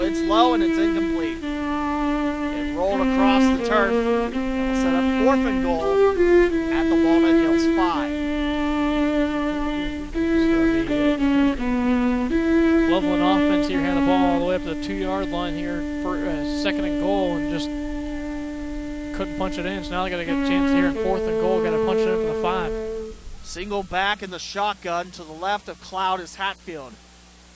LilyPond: \new Staff \with { instrumentName = "viola" } { \time 4/4 \tempo 4 = 83 e'2 d'2 | c'4 ais4 c'2 | g'8 f'8 e'2 d'4~ | d'2 e'4 d'8 cis'8 |
b4 e'4 d'4 cis'4 | d'1~ | d'1 | cis'4 a2. | }